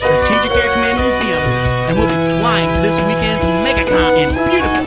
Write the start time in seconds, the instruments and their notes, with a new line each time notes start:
0.00 tuba B3, trombone F#4, horn B4, trumpet D#5
0.21 trumpet D5
0.47 tuba A#3, horn C#5, trumpet F#5
0.95 tuba B3, horn B4, trumpet D#5
1.45 tuba B2
1.93 tuba E3, trombone E4, trumpet G#5
3.39 tuba E4
3.86 trombone B3, tuba D#4, trumpet F#5
4.33 tuba E4, trombone E4, trumpet G#5
4.59 tuba D#4, trombone F#4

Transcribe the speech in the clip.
Strategic Air Command Museum, and we'll be flying to this weekend's MegaCon in beautiful,